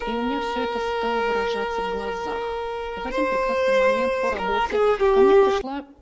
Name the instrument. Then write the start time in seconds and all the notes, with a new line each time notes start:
violin
0.00 A#4
3.10 C5
4.38 A#4
4.71 G#4
4.99 G4